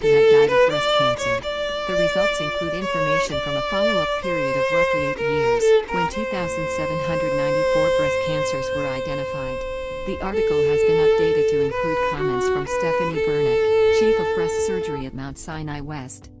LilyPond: \new Staff \with { instrumentName = "violin" } { \time 4/4 \tempo 4 = 128 a'4 b'8 d''4 cis''8 d''4~ | d''2 cis''4 d''4~ | d''4 c''2 ais'4 | a'8 ais'8 c''2.~ |
c''1~ | c''2 a'2~ | a'4 b'4 fis'4 b'4 | a'1 | }